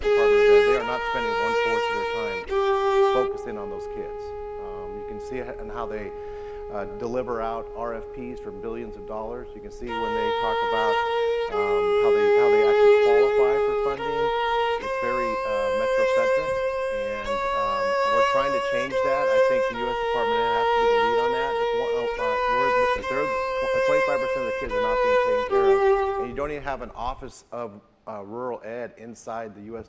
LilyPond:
\new Staff \with { instrumentName = "violin" } { \time 4/4 \tempo 4 = 73 gis'4 ais'2 g'4 | gis'1~ | gis'1 | ais'2 gis'2~ |
gis'4 ais'4 c''2~ | c''4 cis''2 c''4 | ais'2. b'4 | c''2 b'4 g'4 | }